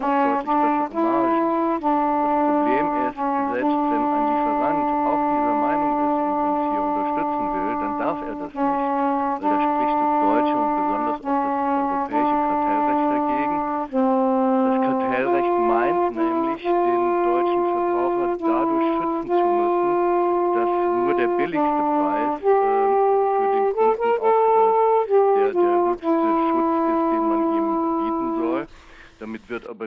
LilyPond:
\new Staff \with { instrumentName = "saxophone" } { \time 4/4 \tempo 4 = 67 cis'8 d'8 e'4 d'4. cis'8 | d'1~ | d'4. cis'4 d'4.~ | d'8 cis'4 d'2 c'8~ |
c'4 f'4 e'8 f'4.~ | f'8 e'4 f'2~ f'8 | d'4 g'4. a'16 ais'16 a'4 | g'8 f'8 e'2. | }